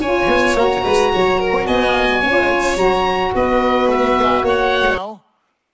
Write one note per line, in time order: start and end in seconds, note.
0.00 0.27 C#4
0.00 0.56 F4
0.00 0.83 C#5
0.00 0.56 G#5
0.27 0.54 B3
0.54 0.82 A#3
0.54 2.23 F#4
0.54 1.66 A#5
0.84 1.12 G#3
0.84 1.11 B4
1.13 1.67 F#3
1.13 1.39 C#5
1.39 1.66 A#4
1.66 2.23 B3
1.66 2.20 D#5
1.66 2.77 G#5
2.20 2.76 C#4
2.20 2.77 F4
2.20 3.31 C#5
2.76 3.31 F#3
2.76 4.98 F#4
2.76 3.33 A#5
3.34 4.42 B3
3.34 4.44 B4
3.34 3.89 D#5
3.89 4.45 E5
4.42 4.97 A#3
4.42 4.98 C#5
4.48 4.98 F#5